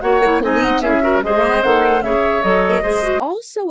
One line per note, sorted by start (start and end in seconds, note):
0.00 0.42 A#3
0.00 0.21 F#4
0.00 0.42 C#5
0.00 0.40 F#5
0.23 0.42 E4
0.42 0.82 C4
0.42 0.82 D#4
0.42 0.82 D#5
0.42 0.62 G#5
0.62 0.81 F#5
0.81 1.22 C#4
0.81 1.01 E4
0.81 1.02 G#4
0.81 1.21 E5
1.01 1.21 F#4
1.01 1.23 A#4
1.22 1.62 G#3
1.22 1.62 G#4
1.22 2.04 C5
1.22 1.62 D#5
1.62 2.02 D#3
1.62 2.02 A4
1.62 2.02 F#5
2.02 2.42 C#3
2.02 2.42 G#4
2.02 2.82 C#5
2.02 2.42 E5
2.42 2.83 F#3
2.42 2.82 A4
2.42 3.20 D#5
2.82 3.20 G#3
2.82 3.02 G#4
2.82 3.20 C5
3.02 3.20 F#4